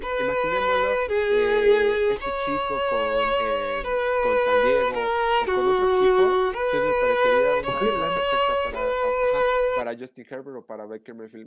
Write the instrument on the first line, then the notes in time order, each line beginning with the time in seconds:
violin
0.02 B4
1.08 G#4
2.21 C#5
3.84 B4
4.94 A#4
5.46 F#4
6.53 B4
7.63 C#5
8.74 B4